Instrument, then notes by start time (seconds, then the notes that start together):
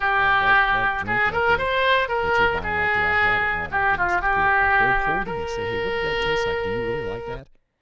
oboe
0.00 G4
1.06 G#4
1.32 A#4
1.58 C5
2.08 A#4
2.63 G#4
3.71 G4
3.97 F4
4.21 G4
5.26 A#4